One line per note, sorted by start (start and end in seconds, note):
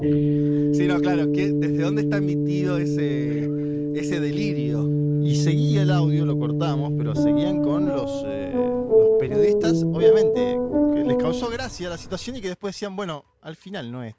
0.00 7.15 D3
7.15 7.82 D4
7.82 8.52 C#4
8.52 8.88 B3
8.89 9.24 A3
9.29 9.61 G#3
9.61 9.97 E3
9.99 10.34 A3
10.34 10.70 B3
10.72 11.05 D4
11.05 11.41 B3